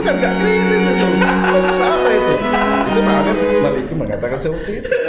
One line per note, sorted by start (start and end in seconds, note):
0.00 1.92 F#3
0.00 1.43 C#4
0.00 1.90 A#4
0.00 1.45 F#5
1.43 2.39 F#4
1.43 1.92 C#5
1.92 2.38 B3
1.92 2.86 B4
1.92 2.40 D#5
2.38 2.86 G#3
2.38 2.63 B3
2.38 2.85 E5
2.63 2.87 C#4
2.85 3.34 G3
2.85 3.83 D#4
2.85 3.34 A#4
2.85 3.21 D#5
3.25 3.34 C#5
3.34 3.86 G#3
3.34 3.81 G#4
3.34 3.81 B4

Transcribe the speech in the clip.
kan nggak kritis itu mahasiswa apa itu? Itu Pak Amir Maliki mengatakan seperti itu.